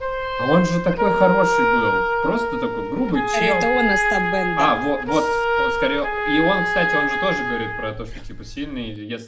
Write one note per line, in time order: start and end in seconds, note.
0.00 0.97 C5
0.97 3.13 A#4
3.13 5.07 G#4
5.07 6.02 A#4
6.02 7.96 G#4